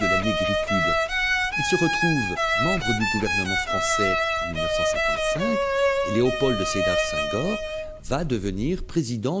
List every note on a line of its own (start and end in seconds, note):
0.00 0.22 E5
0.22 0.66 D#5
0.67 1.08 E5
1.08 1.51 F#5
1.51 2.36 G#5
2.36 2.79 E5
2.80 3.00 F#5
3.00 3.21 A5
3.25 3.45 G#5
3.45 3.66 F#5
3.66 4.52 E5
4.54 4.95 D#5
4.95 5.16 E5
5.16 5.37 D#5
5.38 6.24 C#5
6.24 7.97 D#5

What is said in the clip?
de la négritude. Il se retrouve membre du gouvernement français en 1955 et Léopold de Sédar Senghor va devenir président